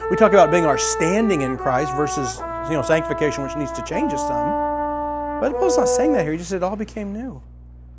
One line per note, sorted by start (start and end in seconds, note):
0.00 1.17 A4
1.18 1.57 G4
1.57 2.35 F#4
2.39 3.90 E4
3.90 5.46 D4
5.50 6.28 B3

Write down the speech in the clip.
We talk about being our standing in Christ versus you know sanctification, which needs to change us some. But Paul's not saying that here. He just said it all became new.